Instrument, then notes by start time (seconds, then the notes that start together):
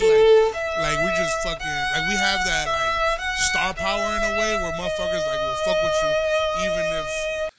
violin
0.00 A4
0.53 E5
1.59 F#5
2.65 E5
3.18 F#5
3.76 E5
4.82 D#5